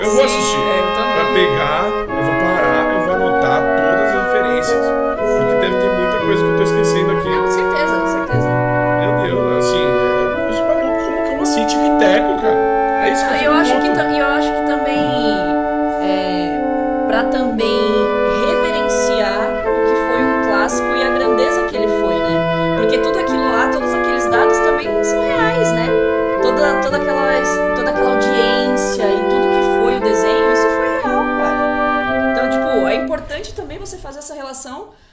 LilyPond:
<<
  \new Staff \with { instrumentName = "flute" } { \time 4/4 \tempo 4 = 58 dis''2 cis''4 fis''8 e''8 | dis''4 e''8 dis''8 cis''2 | b'4 d''4 e''4 fis''4 | g''4 fis''2.~ |
fis''4 d''4 e''4 c''4 | d''4 e''4 c''4 d''4 | e''4 c''4 d''4 b'4 | g'4 c''4 d''4 e''4 | }
  \new Staff \with { instrumentName = "oboe" } { \time 4/4 c''2 gis'4 fis'4~ | fis'4 b'2 ais'4 | fis'4 b'4. a'4.~ | a'1~ |
a'4 b'2 a'4 | gis'8 a'8 b'4. a'8 gis'8 a'8 | b'4. a'16 g'16 a'4 g'4 | b'4 a'4 g'2 | }
  \new Staff \with { instrumentName = "horn" } { \time 4/4 gis'2 e'8 dis'8 cis'4 | b8 cis'8 b4 gis'4 fis'8 e'8 | d'4 fis'4 e'4 d'4 | cis'4 d'2. |
c'4 b2 e'4 | f'4 e'2 f'4 | e'2 d'2 | f'4 e'4 d'4 c'4 | }
  \new Staff \with { instrumentName = "tuba" } { \time 4/4 gis2 cis'8 b8 ais4 | b8 ais8 gis8 fis8 e4 fis4 | b,4 b4 cis'4 d'4 | a4 d'2.~ |
d'4 gis2 a8 c'8 | b8 a8 gis8 e8 a8 c'8 b8 a8 | gis8 e8 a8 g8 fis4 g4~ | g4 a4 b4 c'4 | }
>>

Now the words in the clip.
Eu vou Sim, assistir. é, eu também. Pra pegar, eu vou parar, eu vou anotar todas as referências. Porque deve ter muita coisa que eu tô esquecendo aqui. Não, certeza, certeza. Meu Deus, assim, é é uma coisa de maluco. Como que uma assim, tic-teco, cara? É isso que Não, eu e eu fico acho puto. que e eu acho que também é, para também reverenciar o que foi um clássico e a grandeza que ele foi, né? Porque tudo aquilo lá, todos aqueles dados também são reais, né? Toda, toda, aquela, toda aquela audiência e tudo que foi o desenho, isso foi real, cara. Então, tipo, é importante também você fazer essa relação